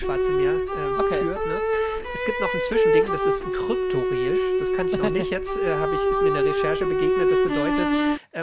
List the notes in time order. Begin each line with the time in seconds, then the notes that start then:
0.02 F#4
0.67 G4
1.35 A4
2.04 B4
2.72 A4
3.07 G4
3.42 F#4
5.46 G4
6.80 F#4
7.48 D4